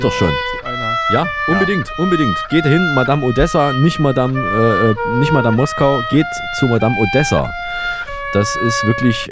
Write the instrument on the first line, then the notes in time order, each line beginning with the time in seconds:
oboe
0.00 B4
0.64 E5
1.22 D5
1.86 D#5
2.49 F5
3.09 D#5
4.34 D5
4.96 A#4
5.57 D#5
6.19 F5
6.79 G5
7.43 F5
8.06 C#5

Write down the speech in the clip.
doch schon. Zu einer. Ja, unbedingt, unbedingt. Geht hin, Madame Odessa, nicht Madame, äh, äh, nicht Madame Moskau, geht zu Madame Odessa. Das ist wirklich,